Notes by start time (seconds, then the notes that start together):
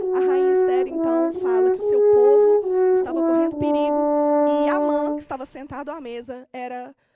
0.00 F#4
0.90 E4
1.34 F#4
1.78 G#4
2.62 F#4
3.08 E4
3.51 D4